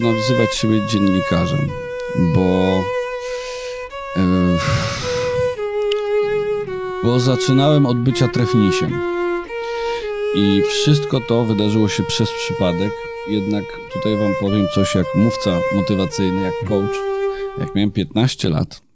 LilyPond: \new Staff \with { instrumentName = "violin" } { \time 4/4 \tempo 4 = 108 c''4 cis''2 b'4~ | b'2. cis''4~ | cis''4 b'4 gis'2 | fis'2~ fis'8 f'8 fis'4 |
f'4 ais'4 gis'2 | ais'1~ | ais'4 c''4 d''4 c''4~ | c''4 ais'4 g'2 | }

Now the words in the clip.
nazywać siebie dziennikarzem, bo. Yy, bo zaczynałem od bycia trefnisiem. I wszystko to wydarzyło się przez przypadek. Jednak tutaj wam powiem coś jak mówca motywacyjny, jak coach. Jak miałem 15 lat,